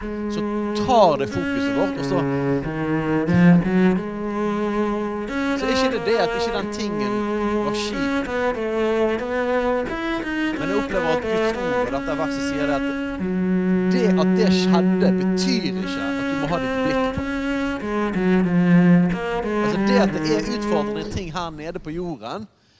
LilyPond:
\new Staff \with { instrumentName = "cello" } { \time 4/4 \tempo 4 = 91 gis2 cis'4 cis4 | dis4 f8 fis8 gis2 | cis'8 c'8 ais4 gis2 | cis'8 b8 a4 b4 e'8 dis'8 |
cis'8 b8 a8 b8 cis'2 | fis1 | cis'4 c'4 cis'4 gis8 fis8 | f4 ais8 gis8 g8 dis8 gis4 | }